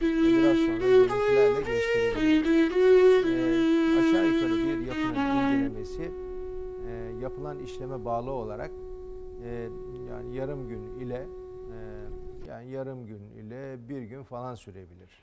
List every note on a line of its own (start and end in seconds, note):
0.01 0.80 E4
0.80 1.07 F#4
1.08 1.62 G#4
1.65 2.15 A#4
2.15 2.42 D#4
2.44 2.70 E4
2.70 3.23 F#4
3.23 4.85 E4
4.90 5.14 D#4
5.14 5.67 C#4
5.67 12.43 F#4